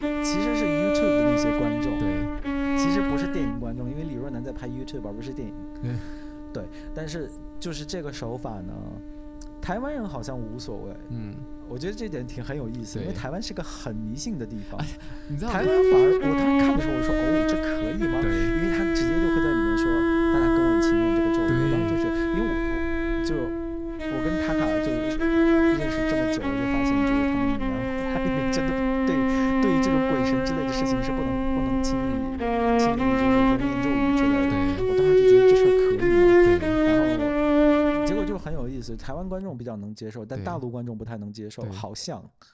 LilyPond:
\new Staff \with { instrumentName = "viola" } { \time 4/4 \tempo 4 = 50 d'2 cis'4 d'4~ | d'1~ | d'1~ | d'4 fis'8 cis'8 dis'4 e'4~ |
e'1 | dis'4 e'8 dis'8 cis'4 c'4~ | c'2. ais8 c'8 | cis'4 fis'4 f'8 dis'8 d'4 | }